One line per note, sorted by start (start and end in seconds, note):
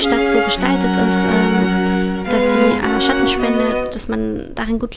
0.00 0.56 C#4
0.00 2.25 C#4
0.00 0.57 G#4
0.00 0.58 F5
0.56 2.25 F#3
0.56 2.27 A#4
0.56 2.23 F#5
2.23 2.82 G#3
2.23 2.81 B3
2.23 2.80 B4
2.23 2.80 F5
2.80 3.38 A#3
2.80 3.35 C#4
2.80 3.92 F#4
2.80 3.39 F#5
3.35 3.91 B3
3.35 3.95 B3
3.35 3.95 D#5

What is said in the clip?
Stadt so gestaltet ist, ähm, dass sie äh, Schatten spendet, dass man darin gut